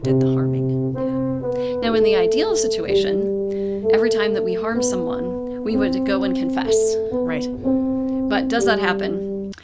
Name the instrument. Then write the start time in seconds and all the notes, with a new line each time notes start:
tuba
0.03 C3
0.94 C4
1.42 B3
1.90 A3
2.87 G3
3.82 A3
4.74 B3
5.73 C4
6.65 A3
7.11 B3
7.63 C4
8.57 G3